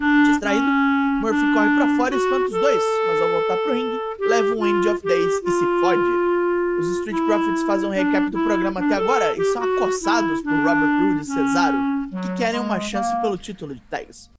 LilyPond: \new Staff \with { instrumentName = "clarinet" } { \time 4/4 \tempo 4 = 144 d'4 cis'2 d'4~ | d'4 fis'4 a'2~ | a'2 g'4 f'4 | g'4 f'2.~ |
f'4 e'2 d'4 | e'4 d'8 a'4 g'8 fis'4 | e'4 d'2 cis'4~ | cis'4 fis4 gis4 ais4 | }